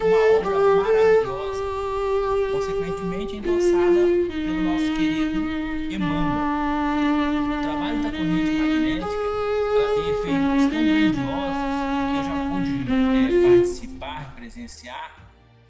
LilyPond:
\new Staff \with { instrumentName = "viola" } { \time 4/4 \tempo 4 = 140 a'4 g'4 a'4 g'4~ | g'1 | f'2 dis'2~ | dis'2 d'2~ |
d'2. dis'4~ | dis'4 gis'2. | cis'4 dis'4 cis'2~ | cis'2 c'4 f'4 | }